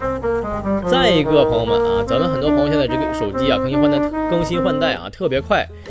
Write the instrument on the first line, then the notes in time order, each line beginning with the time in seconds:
bassoon
0.00 C4
0.22 A#3
0.42 G#3
0.63 G3
0.82 F3
1.22 D#3
1.65 A#3
2.06 C4
2.44 D4
2.87 D#4
3.32 C4
3.70 D4
4.11 D#4
4.52 C4